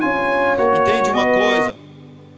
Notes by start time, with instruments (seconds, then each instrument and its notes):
0.00 tuba C#4, trombone F4, horn C#5, trumpet G#5
0.57 tuba A#3, trombone F#4, trumpet C#5
1.13 tuba B3, horn B4, trumpet D#5
1.40 horn A#4